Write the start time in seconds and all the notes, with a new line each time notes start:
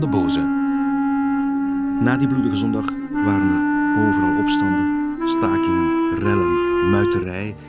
0.00 C#4
3.11 D4
5.17 E4
6.21 F4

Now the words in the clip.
de Boze. Na die bloedige zondag waren er overal opstanden, stakingen, rellen, muiterij.